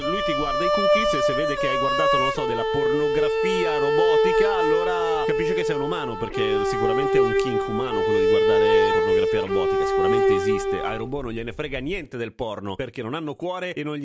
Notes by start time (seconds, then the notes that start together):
0.00 D5
1.56 C#5
2.35 A4
6.33 G4
7.89 A4
9.47 G4